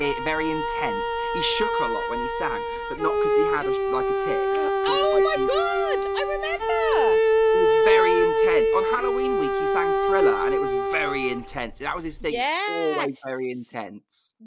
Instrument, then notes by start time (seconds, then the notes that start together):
violin
0.00 A#4
2.97 G#4
3.61 G4
6.58 A4
8.99 G4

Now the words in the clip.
very intense. He shook a lot when he sang, but not because he had a, like a tick. Was, Oh like, my god, I remember. He was very intense. On Halloween week, he sang Thriller, and it was very intense. That was his thing. Always very intense.